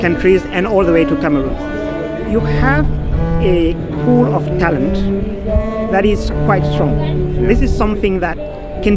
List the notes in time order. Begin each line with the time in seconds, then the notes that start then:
0.00 D4
0.77 C#4
1.55 D4
2.34 D3
3.15 E3
3.96 D3
4.72 G3
5.51 A3
6.32 D3